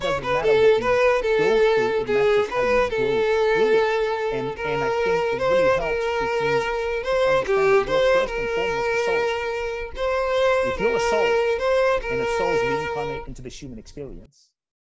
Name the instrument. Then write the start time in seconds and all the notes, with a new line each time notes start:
violin
0.00 C#5
0.22 B4
0.43 A4
0.81 B4
1.22 A4
2.07 G#4
2.50 B4
2.90 A4
4.56 A#4
5.38 C5
5.79 A#4
7.03 C5
7.46 G4
7.87 C5
8.26 A#4
9.96 C5
10.77 A#4
11.58 C5
12.01 A#4